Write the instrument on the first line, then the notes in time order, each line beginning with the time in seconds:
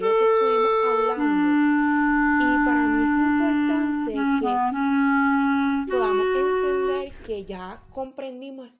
clarinet
0.00 A4
1.17 D4
4.12 C#4
4.42 B3
4.71 C#4
5.87 F#4